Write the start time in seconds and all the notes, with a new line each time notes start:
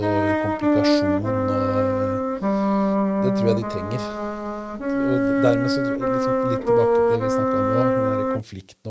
0.01 D#4
0.61 D4
1.23 C4
2.40 G3
3.60 G#3
4.78 C#4
5.99 C4
6.65 A#3
7.18 C4